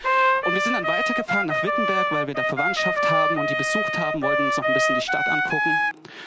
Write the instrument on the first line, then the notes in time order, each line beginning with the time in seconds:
trumpet
0.03 C5
0.42 D5
0.83 D#5
1.28 F5
1.49 D#5
1.66 D5
2.34 D#5
2.56 F5
2.76 D#5
2.96 D5
3.35 D#5
4.21 D5
4.61 D#5
5.07 F#5
5.49 G#5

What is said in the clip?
Und wir sind dann weitergefahren nach Wittenberg, weil wir da Verwandtschaft haben und die besucht haben, wollten uns noch ein bisschen die Stadt angucken.